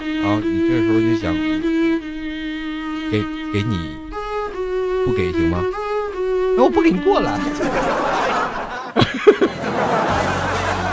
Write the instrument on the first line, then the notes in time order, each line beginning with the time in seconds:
viola
0.00 D#4
0.42 E4
1.20 D#4
1.61 E4
2.00 D#4
4.11 G#4
4.54 F#4
5.33 E4
5.55 F#4
5.72 G#4
6.13 F#4
6.72 E4
6.95 D4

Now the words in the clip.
啊，你这时候就想我我给给你不给行吗？那我不给你过来。